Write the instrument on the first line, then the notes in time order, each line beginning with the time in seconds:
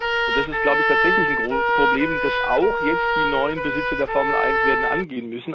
oboe
0.00 A#4
0.51 A4
1.50 A#4
1.99 B4
2.61 A#4
3.55 B4
4.06 A4